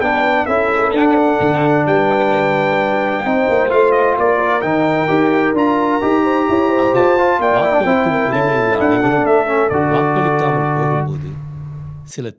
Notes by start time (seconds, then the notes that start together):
0.00 B3 D4 B4 G5
0.45 C#4 E4 A4 E5
0.92 D4 F#5
1.40 D3
1.86 G3 B4 G5
3.24 C4 D#4 C5
3.49 A#3
3.69 A3 F4 F5
3.91 D#5
4.18 A#3 A#4 D5
4.61 D#3 D#4 G5
5.07 D#4 G4
5.53 D4 F4 A#5
6.01 D#4 G4
6.23 C5
6.48 E4 C#5
6.69 C5
6.93 F4 A5
7.18 F4
7.39 A#3 D5 G5
7.63 E4
7.72 D4
7.85 C4 E4 C5
8.11 A#4
8.31 C#4 A4 A5
8.79 D4 F#5
9.00 D4
9.24 A3 E5
9.46 C#4
9.69 D3 F#4 D5